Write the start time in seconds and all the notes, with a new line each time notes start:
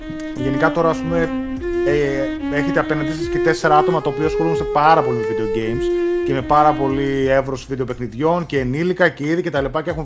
0.00 D#4
0.37 D4
0.80 C4
1.60 F4
2.02 D#4
2.40 C#4
2.79 D#4
3.18 F4
3.61 F#4
3.99 G#4
4.81 A4
5.63 F4
6.39 D#4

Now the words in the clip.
γενικά τώρα, ας πούμε, ε, έχετε απέναντί σας και τέσσερα άτομα τα οποία ασχολούνται πάρα πολύ με video games και με πάρα πολύ εύρος βιντεοπαιχνιδιών και ενήλικα και ήδη και τα λοιπά και έχουν